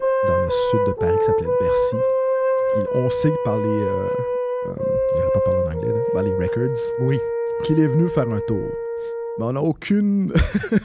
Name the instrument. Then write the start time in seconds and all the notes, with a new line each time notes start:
horn
0.00 C5
0.47 B4
0.97 A4
1.44 B4
1.91 C5
2.85 B4
4.77 C5
5.73 A#4